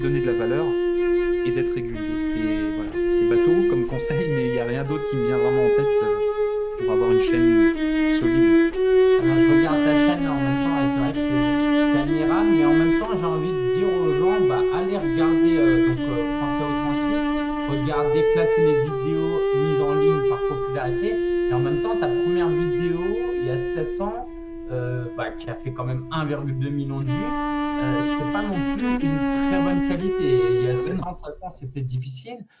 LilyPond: \new Staff \with { instrumentName = "viola" } { \time 4/4 \tempo 4 = 62 f'2 dis'4 f'4 | ais'4 gis'2 fis'8 e'8 | dis'8 e'8 fis'8 e'8 d'8 cis'4 d'8~ | d'8 e'4 fis'2 e'8~ |
e'8 d'2 a'4 g'8~ | g'4. f'2~ f'8~ | f'4 e'2. | d'4. cis'16 b16 cis'4 fis'4 | }